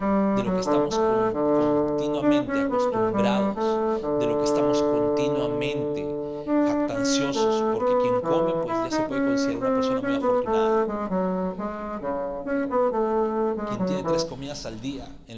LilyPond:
\new Staff \with { instrumentName = "bassoon" } { \time 4/4 \tempo 4 = 135 g4 fis8 d8 a4 d4~ | d4 d'8 cis'8 b8 a8 g4 | a4 d2.~ | d2~ d8 d'4 cis'8~ |
cis'8 a4 b4 e4 e'8 | dis'8 cis'4 c'4 cis'8 b8 a8~ | a8 gis8 fis4 gis4 cis4 | cis'8 b8 a4. gis8 fis8 e8 | }